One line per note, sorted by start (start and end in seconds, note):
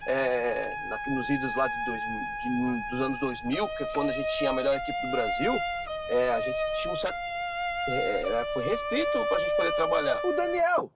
0.00 3.52 G#5
3.52 4.70 D#5
4.71 5.86 F5
5.86 7.04 D#5
7.07 8.24 F5
8.24 10.59 D5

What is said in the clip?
é, na- nos idos lá de, dois, de- dos anos 2000, que é quando a gente tinha a melhor equipe do Brasil, é, a gente tinha um certo. É, foi restrito pra gente poder trabalhar. O Daniel!